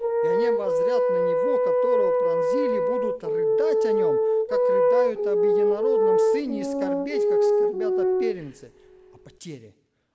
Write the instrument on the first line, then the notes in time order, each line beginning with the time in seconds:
horn
0.00 A#4
0.62 B4
3.23 A4
4.48 B4
5.15 G#4
5.77 A4
6.46 C#4
7.09 G#4
7.72 F#4